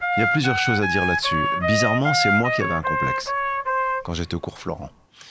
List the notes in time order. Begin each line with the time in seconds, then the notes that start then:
0.00 F5
0.43 F#5
0.81 G#5
1.22 C#5
1.61 D#5
2.04 F5
2.43 D#5
2.60 C#5
2.83 C5
3.26 C#5
3.65 C5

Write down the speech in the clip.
Il y a plusieurs choses à dire là-dessus. Bizarrement, c'est moi qui avais un complexe quand j'étais au cours Florent.